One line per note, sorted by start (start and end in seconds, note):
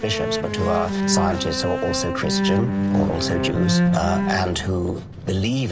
0.00 0.44 A3
0.44 0.87 G#3
0.87 1.32 G3
1.32 2.21 C4
2.21 2.65 G3
2.65 3.09 G2
3.09 3.53 C3
3.53 3.98 F3
4.02 4.46 G3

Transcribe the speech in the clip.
bishops, but who are scientists or also Christian or also Jews, uh, and who believe